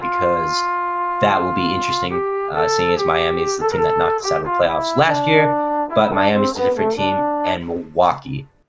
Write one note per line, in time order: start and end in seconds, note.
0.00 2.10 F4
2.10 2.52 G4
2.55 2.97 A4
2.97 3.60 G4
3.60 3.70 A4
3.71 3.78 A#4
3.78 4.20 A4
4.23 4.44 G4
4.45 4.64 F4
4.64 5.06 E4
5.06 5.89 D4
5.89 6.11 E4
6.13 6.33 D4
6.33 6.54 C4
6.57 6.75 B3
6.75 6.96 A3
6.96 7.60 D4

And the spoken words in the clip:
because that will be interesting uh, seeing as Miami is the team that knocked us out of the playoffs last year, but Miami's a different team and Milwaukee